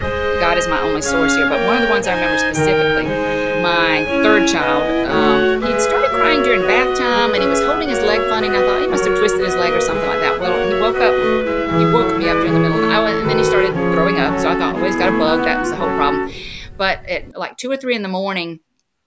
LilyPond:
<<
  \new Staff \with { instrumentName = "oboe" } { \time 4/4 \tempo 4 = 118 dis''2 f''4 g''4 | gis''4 g''4 gis''2~ | gis''2 fis''4 e''4~ | e''4 dis''4. e''4 fis''8 |
e''8 dis''4 cis''4 dis''4 e''8~ | e''8 fis''8 e''8 dis''4 e''4. | d''8 cis''4. b'4 cis''4 | a'4 gis'4 fis'4 a'4 | }
  \new Staff \with { instrumentName = "clarinet" } { \time 4/4 c''2 cis''2 | c''4 ais'4 c''2 | cis''4 dis''4 cis''4 b'4 | cis''4. b'2 cis''8~ |
cis''8 b'4 ais'4 b'4.~ | b'8 cis''4 b'4. gis'8 a'8 | b'8 gis'8 a'2 gis'4 | fis'4 e'4. dis'16 f'16 fis'4 | }
  \new Staff \with { instrumentName = "viola" } { \time 4/4 gis'2. ais'4 | dis'1 | e'4 dis'8 e'8 fis'4 gis'4 | fis'2 gis'4. fis'8~ |
fis'2.~ fis'8 gis'8~ | gis'8 fis'2 e'4.~ | e'2 fis'4 cis'4~ | cis'4 b2 cis'4 | }
  \new Staff \with { instrumentName = "double bass" } { \time 4/4 gis2 cis'4 ais4 | dis'4 dis4 gis2 | cis'4 b4 a4 gis4 | ais4 b4 gis8 cis'8 b8 ais8~ |
ais8 b4 fis4 b8 ais8 gis8~ | gis8 ais4 b8 a8 gis8 e8 fis8 | gis8 e8 a4 dis4 f4 | fis4 gis8 a8 b4 fis4 | }
>>